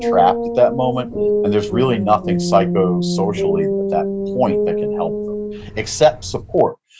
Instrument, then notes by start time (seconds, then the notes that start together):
tuba
0.00 A#3
1.14 G#3
1.70 F#3
2.23 F3
3.36 G3
4.44 G#3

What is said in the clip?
trapped at that moment and there's really nothing psychosocially at that point that can help them except support.